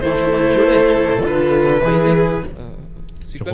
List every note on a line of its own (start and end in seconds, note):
0.00 1.22 A3
0.00 1.21 E4
0.00 1.83 A4
0.00 1.20 C5
1.21 1.82 D3
1.21 1.80 F4
1.21 2.46 B4
1.82 2.43 E3
1.82 2.45 E4
1.82 2.43 G#4